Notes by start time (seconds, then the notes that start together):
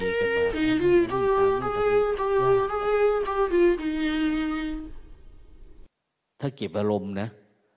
0.00 A#4
0.53 D#4
0.79 F4
1.10 G4
1.61 G#4
2.17 G4
2.68 G#4
3.26 G4
3.50 F4
3.78 D#4